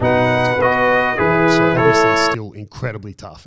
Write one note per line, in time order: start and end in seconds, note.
0.00 0.57 B2
0.00 0.57 D#4
0.00 1.17 B4
0.00 0.61 F#5
0.58 1.17 B3
0.58 1.17 F#4
0.58 1.19 D#5
1.17 1.77 E3
1.17 2.34 E4
1.17 1.75 G#4
1.17 1.76 B4
1.76 2.34 A3
1.76 2.34 A4
1.76 2.34 C#5